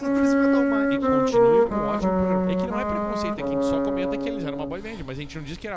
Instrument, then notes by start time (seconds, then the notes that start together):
bassoon
0.00 C#4
1.01 C4
1.31 A#3
1.70 G#3
2.00 F#3
2.69 G#3
3.37 C#3